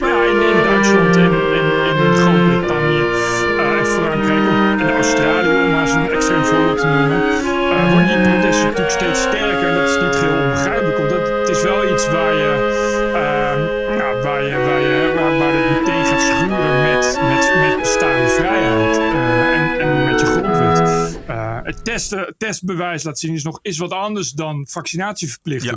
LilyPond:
<<
  \new Staff \with { instrumentName = "oboe" } { \time 4/4 \tempo 4 = 91 d''2 c''2 | d''2~ d''16 dis''4 f''8.~ | f''4~ f''16 dis''4 f''8 fis''8 gis''8.~ | gis''4~ gis''16 fis''4 f''4.~ f''16~ |
f''16 dis''2.~ dis''8.~ | dis''2 fis''4 gis''4 | a''4 gis''4 a''4 gis''4 | fis''8 gis''16 a''16 gis''4 fis''4 e''4 | }
  \new Staff \with { instrumentName = "clarinet" } { \time 4/4 ais'2. a'4 | ais'2.~ ais'16 c''8.~ | c''16 ais'4. gis'4. cis''8.~ | cis''16 c''4 cis''2~ cis''8.~ |
cis''16 c''2.~ c''8.~ | c''2 b'2 | cis''4 dis''4 cis''4 b'4 | cis''4 b'4. a'8 gis'4 | }
  \new Staff \with { instrumentName = "clarinet" } { \time 4/4 f'4 g'2 f'4~ | f'2~ f'16 dis'4.~ dis'16~ | dis'16 cis'4 dis'4 cis'8 dis'8 f'8.~ | f'16 dis'4 ais'4 gis'4.~ gis'16~ |
gis'1~ | gis'2 fis'4 e'4~ | e'4 fis'4 e'8 fis'8 gis'8 fis'8 | e'2 dis'4 b4 | }
  \new Staff \with { instrumentName = "cello" } { \time 4/4 ais8 a8 g8 f8 dis4 f4 | ais,4~ ais,16 gis4 g4 a8.~ | a16 ais4 c'4 cis'4. f16~ | f16 fis8 gis8 ais8 c'8 cis'4 cis8.~ |
cis16 gis2.~ gis8.~ | gis2 dis'4 e'8 dis'8 | cis'4 b4 cis'8 dis'8 e'4 | a4 b4 b,4 e4 | }
>>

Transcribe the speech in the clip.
Maar ja, in, in Duitsland en in Groot-Brittannië eh, en Frankrijk en Australië, om maar zo'n extreem voorbeeld te noemen, eh, worden die protesten natuurlijk steeds sterker. En dat is niet geheel onbegrijpelijk, want dat, het is wel iets waar je, ehm, nou, waar, je, waar, je, waar, waar het meteen gaat schuren met, met, met bestaande vrijheid eh, en, en met je grondwet. Eh, het testen, testbewijs laten zien is nog is wat anders dan vaccinatieverplichting.